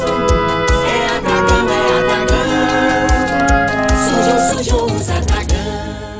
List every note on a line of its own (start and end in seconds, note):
0.00 1.22 E3
0.00 1.24 G#4
0.00 1.23 B4
0.00 1.22 E5
1.22 1.63 F#3
1.22 2.45 F#4
1.22 1.64 A#4
1.22 1.63 C#5
1.63 2.45 B3
1.63 2.47 B4
1.63 2.46 D#5
2.45 3.28 C4
2.45 3.27 D#4
2.45 4.52 G#4
2.45 3.28 F#5
3.28 3.70 C#4
3.28 3.71 C#4
3.28 3.68 F5
3.68 4.09 G#3
3.68 4.52 C4
3.68 4.09 D#5
4.09 4.50 F3
4.09 4.52 F5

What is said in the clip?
É a Dragão, é a Dragão. Sujo, sujo, usa Dragão.